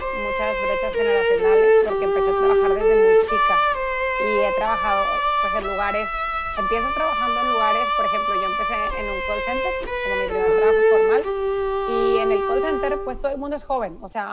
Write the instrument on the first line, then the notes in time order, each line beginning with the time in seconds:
viola
0.00 C5
0.94 A#4
1.39 A4
1.88 G4
2.80 A4
3.27 D5
3.74 C5
4.65 D5
5.63 E5
6.56 D5
8.90 C5
9.86 B4
10.29 A4
11.24 G4